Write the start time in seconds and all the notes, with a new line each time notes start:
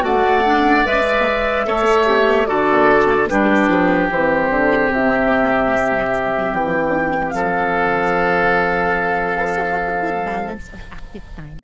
0.00 A3 F#4 D5 F#5
0.45 D4
0.85 G#3 B4 E5
1.65 A3 A4 C#5
2.06 G4
2.45 D3 F#4 A4 D5
3.27 G3 D4 G4 B4
3.69 F3
4.10 E3 C4 C5
4.49 D3
4.89 C3 E5
6.52 E3 G5
7.29 F3 A4 F5